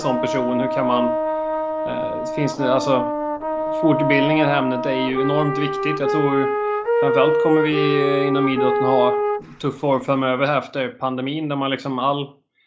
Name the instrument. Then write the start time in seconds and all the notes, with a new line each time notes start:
trombone
0.00 D#4
2.56 D4
3.40 D#4
5.14 G4
6.01 G#4
6.85 A#4
7.71 G4
8.55 G#4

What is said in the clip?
sån person? Hur kan man... Eh, finns det, alltså, fortbildning i ämnet är ju enormt viktigt. Jag tror framförallt kommer vi inom idrotten ha tuffa år framöver efter pandemin där man liksom all